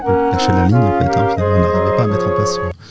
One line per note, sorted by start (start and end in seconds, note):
0.00 0.33 A#3
0.00 0.36 C#4
0.00 0.68 A#4
0.00 0.68 F#5
0.33 0.67 C4
0.33 0.70 D#4
0.68 1.37 C#4
0.68 1.05 F4
0.68 1.02 G#4
0.68 1.36 F5
1.04 1.36 G4
1.04 1.38 A#4
1.36 1.71 G#3
1.36 2.71 G#4
1.36 2.06 C5
1.36 2.04 D#5
1.71 2.05 F#3
2.05 2.71 F3
2.05 2.71 C#5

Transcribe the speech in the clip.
peu percher la ligne en fait. Hein. Finalement, on n'arrivait pas à mettre en place